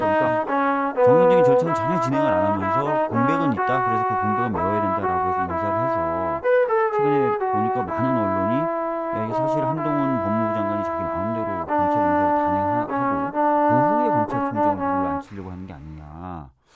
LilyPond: \new Staff \with { instrumentName = "trombone" } { \time 4/4 \tempo 4 = 126 dis'4 cis'4 b4. e'8~ | e'8 dis'4 e'8 dis'8 cis'4 fis'8~ | fis'4. e'4 fis'4 e'8~ | e'4. b'8 a'8 gis'4 fis'8~ |
fis'8 e'2. dis'8~ | dis'8 e'2.~ e'8~ | e'8 d'2~ d'8 cis'4 | d'2 cis'8 d'8 cis'4 | }